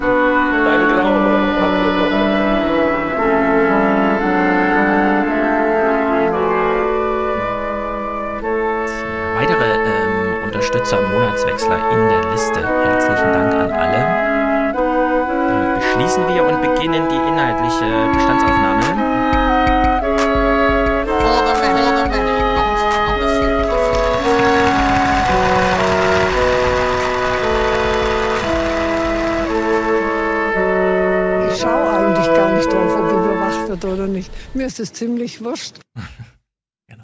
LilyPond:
<<
  \new Staff \with { instrumentName = "flute" } { \time 4/4 \tempo 4 = 57 b'8 cis''8 d''4 e''2 | fis''4 e''4 d''2 | cis''2 b'4 cis''4 | dis''4 e''4 fis''2 |
gis''4 a''4 gis''8 fis''8 e''4 | fis''4 gis''4 e''4 fis''4~ | fis''8 e''8 dis''2 e''4 | cis''4 dis''4 e''4 cis''4 | }
  \new Staff \with { instrumentName = "oboe" } { \time 4/4 fis'4 b'2 a'4~ | a'2 b'2 | a'2 b'4 a'8. gis'16 | fis'4 gis'4 b'2~ |
b'4 cis''4 dis''4 cis''4 | c''8 cis''8 dis''4. cis''4. | b'8 ais'8 b'2. | a'2 b'4. a'8 | }
  \new Staff \with { instrumentName = "clarinet" } { \time 4/4 d'2. cis'4 | d'4. cis'8 fis'4 e'4~ | e'1 | dis'8 cis'8 b8 cis'8 dis'8 e'8 fis'8 dis'8 |
e'2 dis'4 gis'4 | a'4 gis'2 cis'4 | fis'2. e'4~ | e'4 fis'4 e'2 | }
  \new Staff \with { instrumentName = "bassoon" } { \time 4/4 b8 a8 g8 fis8 g8 e8 a8 g8 | fis8 g8 a2 gis4 | a2 gis4 a4 | b8 a8 gis4 b8 cis'8 dis'8 b8 |
e'4 cis'4 c'4 cis'4 | dis'8 cis'8 c'8 gis8 cis'8 b8 ais8 gis8 | fis4 b4 a4 gis4 | a8 gis8 fis4 gis8 e8 a4 | }
>>